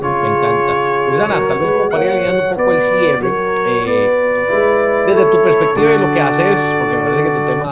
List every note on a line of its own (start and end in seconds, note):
0.00 1.28 C#3
0.00 1.28 F4
0.00 1.29 G#4
0.00 1.90 C#5
1.28 1.60 F#3
1.28 4.47 F#4
1.28 1.58 A#4
1.58 1.93 G#3
1.58 1.90 B4
1.90 2.25 A#3
1.90 2.56 C#5
1.90 2.54 F#5
2.26 2.56 F#3
2.56 3.20 B3
2.56 3.19 B4
2.56 3.21 D5
3.21 3.84 F#3
3.21 3.85 A#4
3.21 3.85 C#5
3.84 4.48 B3
3.84 5.12 B4
3.84 5.14 D5
4.47 5.10 G#3
4.47 5.75 E4
5.10 5.74 A3
5.10 7.67 A4
5.10 5.76 C#5
5.75 7.66 D3
5.75 7.67 F#4
5.75 7.67 D5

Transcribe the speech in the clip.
Me encanta. Roxana, tal vez como para ir alineando un poco el cierre, eh, desde tu perspectiva y lo que haces, porque me parece que tu tema